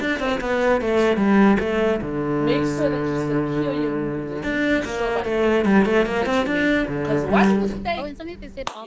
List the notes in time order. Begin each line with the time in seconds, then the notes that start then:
0.00 D4
0.19 C4
0.40 B3
0.81 A3
1.16 G3
1.59 A3
2.01 D3
4.43 D4
4.84 A#3
5.24 A3
5.65 G3
5.85 A3
6.06 A#3
6.26 C4
6.46 D4
6.87 D3
7.29 G3